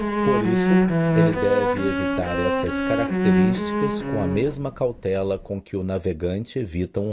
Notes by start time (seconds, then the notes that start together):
0.00 G#3
0.44 F#3
0.89 E3
1.33 B3
1.77 C#4
2.25 C4
2.66 C#4
3.09 F#3
3.57 G#3
4.00 C#3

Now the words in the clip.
Por isso, ele deve evitar essas características com a mesma cautela com que o navegante evita um